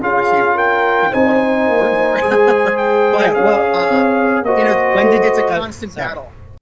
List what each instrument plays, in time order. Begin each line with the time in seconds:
0.00 tuba C#4, trombone F4, horn G#4, trumpet F5
0.54 horn A#4, trumpet G5
1.10 tuba C4, trombone D#4, horn C5, trumpet G#5
1.67 tuba A#3
2.22 tuba G#3, trombone G#4
2.77 trumpet G5
3.34 tuba C#4, horn C#5, trumpet F5
3.89 tuba C4
4.42 tuba A#3, trombone F#4, horn C5, trumpet D#5
5.01 tuba A3